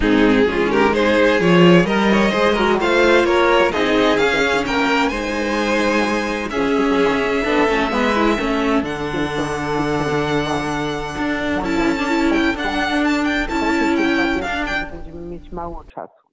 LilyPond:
<<
  \new Staff \with { instrumentName = "violin" } { \time 4/4 \tempo 4 = 129 gis'4. ais'8 c''4 cis''4 | dis''2 f''4 cis''4 | dis''4 f''4 g''4 gis''4~ | gis''2 e''2~ |
e''2. fis''4~ | fis''1~ | fis''4 a''4. g''8 fis''4 | a''8 g''8 a''4 g''4 f''8 g''8 | }
  \new Staff \with { instrumentName = "violin" } { \time 4/4 dis'4 f'8 g'8 gis'2 | ais'8 cis''8 c''8 ais'8 c''4 ais'4 | gis'2 ais'4 c''4~ | c''2 gis'2 |
a'4 b'4 a'2~ | a'1~ | a'1~ | a'1 | }
  \new Staff \with { instrumentName = "viola" } { \time 4/4 c'4 cis'4 dis'4 f'4 | ais'4 gis'8 fis'8 f'2 | dis'4 cis'2 dis'4~ | dis'2 cis'2 |
d'8 cis'8 b8 e'8 cis'4 d'4~ | d'1~ | d'4 e'8. d'16 e'4 d'4~ | d'4 e'2 d'4 | }
  \new Staff \with { instrumentName = "cello" } { \time 4/4 gis,4 gis2 f4 | g4 gis4 a4 ais4 | c'4 cis'4 ais4 gis4~ | gis2 cis'2 |
b8 a8 gis4 a4 d4~ | d1 | d'4 cis'2 d'4~ | d'4 cis'2 d'4 | }
>>